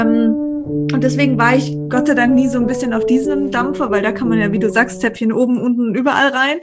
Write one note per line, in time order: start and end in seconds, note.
0.00 0.65 D4
0.65 1.92 D3
1.92 2.25 D4
2.26 2.59 C#4
2.62 2.93 B3
2.93 3.23 A3
3.23 3.56 G3
3.57 3.88 F#3
3.88 4.20 G3
4.23 4.53 E3
4.53 5.18 F#3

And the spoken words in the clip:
Ähm, und deswegen war ich Gott sei Dank nie so ein bisschen auf diesem Dampfer, weil da kann man ja, wie du sagst, Zäpfchen oben, unten, überall rein.